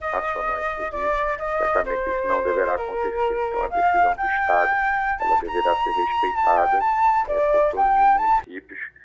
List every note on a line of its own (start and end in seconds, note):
0.00 0.91 D#5
0.91 1.37 D5
1.38 1.84 D#5
1.85 2.77 C5
2.77 3.69 A#4
3.69 4.15 F5
4.16 5.18 G5
5.18 5.41 A5
5.47 6.36 A#5
6.36 6.56 A5
6.56 6.80 G5
6.80 7.26 A5
7.27 7.73 D5
7.76 8.18 G5
8.18 8.41 A5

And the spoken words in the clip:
nacional inclusive, certamente isso não deverá acontecer. Então a decisão do Estado ela deverá ser respeitada é, por todos os municípios,